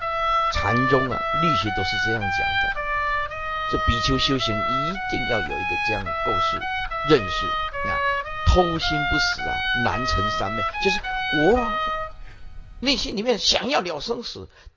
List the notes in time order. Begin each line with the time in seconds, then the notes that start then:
0.00 E5
0.54 D5
1.10 E5
1.64 F#5
2.20 G5
2.75 D5
3.29 D#5
4.39 E5
4.94 F#5
5.49 G#5
6.05 E5
6.60 F#5
6.90 E5
7.16 D#5
7.72 C#5
8.24 D#5
8.80 F5
9.37 F#5
9.91 D#5
10.44 E5
10.73 G#5
11.03 F#5
11.54 D#5